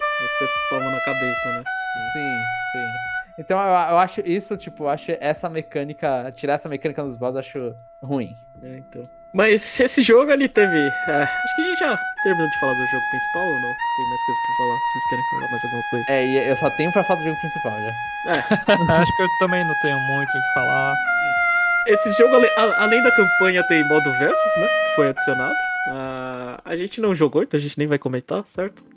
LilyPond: \new Staff \with { instrumentName = "trumpet" } { \time 4/4 \tempo 4 = 74 d''4 e''4 fis''2 | e''1~ | e''1~ | e''4 fis''2 gis''4~ |
gis''4 ais''2 gis''4~ | gis''2. ais''4 | gis''4 fis''4 f''4 dis''4 | f''4 fis''4 dis''4 fis''4 | }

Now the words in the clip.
aí você toma na cabeça, né? Hum. Sim, sim. Então eu, eu acho isso, tipo, eu acho essa mecânica, tirar essa mecânica dos boss, eu acho ruim. É, então. Mas esse jogo ele teve. é, acho que a gente já terminou de falar do jogo principal ou não? Tem mais coisa pra falar? Vocês querem falar mais alguma coisa? É, eu só tenho pra falar do jogo principal já. Acho que eu também não tenho muito o que falar. Esse jogo, além da campanha, tem modo versus, né? Que foi adicionado. Ah, a gente não jogou, então a gente nem vai comentar, certo?